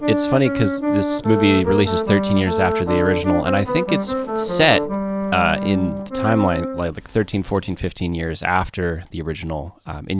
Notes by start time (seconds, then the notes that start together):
0.00 D4
0.43 C#4
0.80 D4
1.23 A3
1.64 A#3
1.84 A3
2.05 G3
2.44 A3
2.85 D3
3.23 D4
3.44 C4
3.65 B3
3.86 G3
4.06 C4
4.26 A3
4.47 F3
4.68 D3
4.88 G3
6.09 C4